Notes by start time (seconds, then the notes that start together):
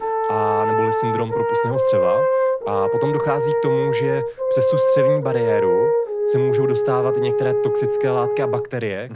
0.00 A4
1.29 A#4
1.73 C5
2.61 A#4
4.37 C5
5.22 A#4
6.06 G#4